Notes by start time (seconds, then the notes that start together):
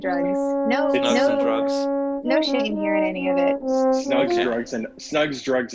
0.00 C#4
2.24 D#4
2.44 C#4
2.69 D#4
3.15 C#4
3.60 C4
4.03 C#4
4.26 F4